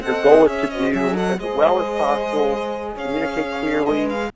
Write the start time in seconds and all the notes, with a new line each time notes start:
0.00 C4 A4 D#5 F#5
0.23 G#4
0.45 C#4 C#5 E5
0.70 F#4 C5 D#5
0.91 F#3 G#4 C#5 E5
1.12 A4 D#5 F#5
1.38 G#3 G#4 C5 D#5
2.94 C#4 C#5 F5
3.84 G#3 B4 D#5
4.09 F5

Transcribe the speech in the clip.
Your goal is to do as well as possible, communicate clearly,